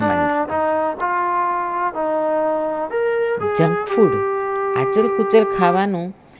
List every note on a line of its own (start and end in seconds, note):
0.00 0.48 D4
0.48 0.96 D#4
0.99 1.94 F4
1.94 2.90 D#4
2.90 3.38 A#4
3.40 3.88 G#4
3.88 5.80 G4